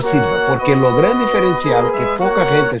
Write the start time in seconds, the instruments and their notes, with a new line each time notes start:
0.00 bassoon A#3, trombone F#4, saxophone C#5, oboe F#5
0.58 bassoon B3, saxophone B4, oboe D#5
1.63 bassoon A#3, trombone G#4
1.92 bassoon G#3, oboe E5
2.19 bassoon A#3, trombone F#4, saxophone C#5, oboe F#5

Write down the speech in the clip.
sirva, porque lo gran diferencial que poca gente